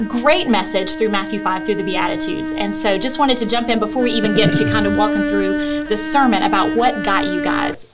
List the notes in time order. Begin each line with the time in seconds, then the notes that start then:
0.00 D#4
3.98 D4
5.85 D#4
6.80 D4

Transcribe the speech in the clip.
great message through matthew 5 through the beatitudes and so just wanted to jump in before we even get to kind of walking through the sermon about what got you guys